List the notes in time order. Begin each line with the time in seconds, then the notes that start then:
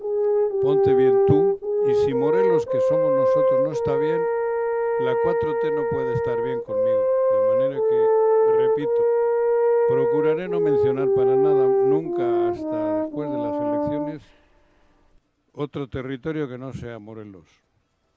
0.00 G#4
0.50 G4
1.61 G#4
2.11 A#4
2.66 C5
3.72 A#4
6.67 C5
7.74 A4
8.81 A#4
10.45 G#4
10.94 G4
12.03 F4
12.56 D#4
13.11 D4